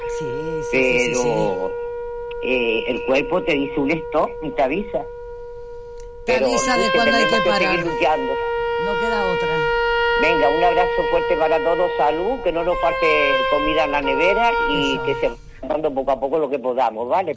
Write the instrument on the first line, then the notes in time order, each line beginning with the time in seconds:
oboe
0.00 A#4
6.51 C5
7.86 A#4
12.71 C5
14.03 A#4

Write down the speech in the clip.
Sí, sí, Pero sí, eh, el cuerpo te dice un stop y te avisa. Te Pero, avisa de cuándo hay que parar. No queda otra. Venga, un abrazo fuerte para todos, salud, que no nos falte comida en la nevera y Eso. que se vaya dando poco a poco lo que podamos, ¿vale?